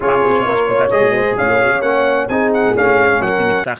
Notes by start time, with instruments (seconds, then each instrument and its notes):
0.00 tuba C#4, trombone F4, horn G#4, trumpet C#5
0.23 tuba C4
0.45 tuba A#3, horn A#4
0.68 horn C#5
0.90 tuba G#3, trombone G#4, trumpet D#5
1.14 horn C5
1.37 tuba C#4, horn C#5, trumpet F5
1.81 tuba A#3, trombone C#4, trumpet F#5
2.28 tuba C4, trombone D#4, horn G#4, trumpet G#5
2.53 trumpet F#5
2.76 trombone C#4, tuba C#4, trumpet F5
3.20 tuba F#3, horn A#4, trumpet F#5